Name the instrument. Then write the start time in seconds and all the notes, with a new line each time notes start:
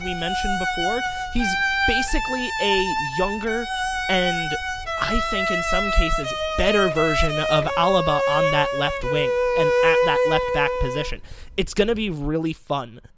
violin
0.00 F#5
1.37 G5
2.07 A5
3.46 F#5
4.86 E5
6.23 D#5
6.95 E5
7.28 D#5
7.66 C#5
9.02 B4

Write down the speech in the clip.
we mentioned before. He's basically a younger and I think in some cases better version of Alaba on that left wing and at that left back position. It's going to be really fun.